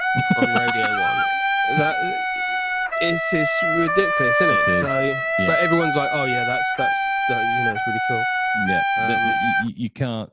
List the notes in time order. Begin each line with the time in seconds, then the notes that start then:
0.00 F#5
0.96 G5
1.91 F#5
2.91 E5
3.87 D5
4.87 E5
5.80 F#5
6.77 G5
7.75 F#5
8.67 G5